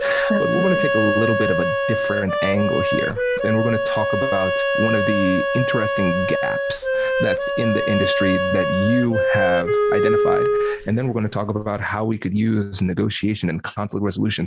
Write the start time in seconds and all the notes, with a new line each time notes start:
0.00 C#5
2.27 D5
2.55 C#5
3.15 B4
3.39 C#5
6.81 C5
7.37 C#5
9.10 C5
9.64 G#4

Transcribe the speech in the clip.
Absolutely. But we're going to take a little bit of a different angle here, and we're going to talk about one of the interesting gaps that's in the industry that you have identified. And then we're going to talk about how we could use negotiation and conflict resolution